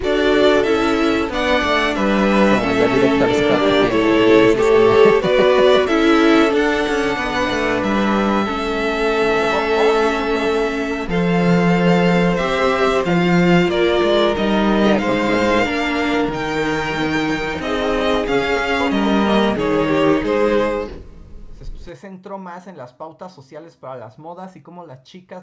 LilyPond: <<
  \new Staff \with { instrumentName = "violin" } { \time 4/4 \tempo 4 = 92 d''4 e''4 fis''4 e''4~ | e''4 d''4 cis''4 a'4 | d''4 e''4 fis''2 | e''1~ |
e''4 f''2 e''4 | f''4 d''4 dis''4 f''4~ | f''4 g''2 dis''4 | f''4 dis''4 cis''4 c''4 | }
  \new Staff \with { instrumentName = "violin" } { \time 4/4 a'2 d''4 b'4 | a'4. g'8 a'4 cis''4 | b'4 a'2 b'4~ | b'4 a'2.~ |
a'4 c''2.~ | c''4 ais'2 c''4 | ais'2. gis'4~ | gis'4 ais'4 gis'8 g'8 gis'4 | }
  \new Staff \with { instrumentName = "viola" } { \time 4/4 fis'4 e'4 d'2 | cis'4 d'4 e'4 g'4 | fis'4 e'4 d'2~ | d'4 cis'2.~ |
cis'4 a'2 g'4 | f'2 dis'2 | d'4 dis'2. | cis'4. ais8 dis'2 | }
  \new Staff \with { instrumentName = "cello" } { \time 4/4 d'4 cis'4 b8 a8 g4 | a4 ais4 a2 | b4 cis'4 d'8 cis'8 b8 a8 | g4 a2.~ |
a4 f2 c'4 | f4 ais8 gis8 g4 gis4 | ais4 dis2 c'4 | cis'4 g4 dis4 gis4 | }
>>